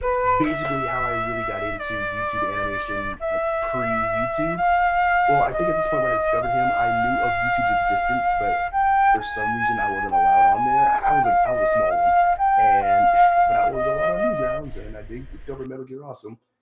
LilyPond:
\new Staff \with { instrumentName = "flute" } { \time 4/4 \tempo 4 = 131 b'4 e''2. | d''2. e''4~ | e''2 f''2 | dis''2 f''2~ |
f''2. g''4 | gis''2 g''4 gis''4 | g''8 f''8 dis''4 f''4 g''4 | f''2 dis''2 | }